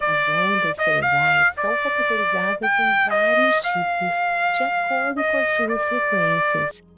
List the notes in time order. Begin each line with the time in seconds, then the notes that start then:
0.00 D5
0.78 D#5
1.01 F5
1.57 D5
2.62 G5
3.09 D#5
3.63 F5
5.16 D#5
5.68 D5